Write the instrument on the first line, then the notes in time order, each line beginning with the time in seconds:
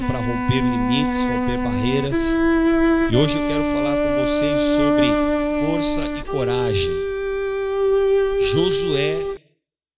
viola
0.00 B3
2.11 E4
3.12 D4
6.26 G4